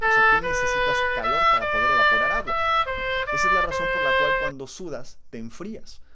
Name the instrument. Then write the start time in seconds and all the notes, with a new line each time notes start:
oboe
0.01 A4
0.42 B4
1.22 E5
1.60 D5
2.46 E5
2.86 C5
3.26 D5
3.70 C5